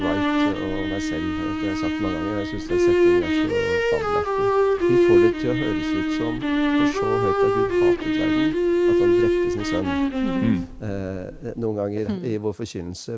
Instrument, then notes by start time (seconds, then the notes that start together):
viola
0.00 D4
0.54 D#4
2.69 F4
3.22 D#4
3.49 A#4
4.01 G#4
4.24 G4
4.80 F4
5.32 D#4
6.42 D4
6.93 G4
7.69 F4
8.00 D#4
8.52 F4
9.59 D#4
9.83 C#4
10.11 C4